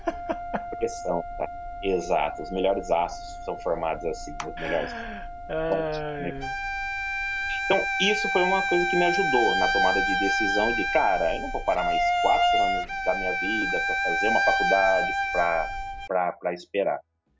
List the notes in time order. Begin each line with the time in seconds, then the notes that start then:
0.00 F5
6.40 G5
11.77 F5
12.88 G5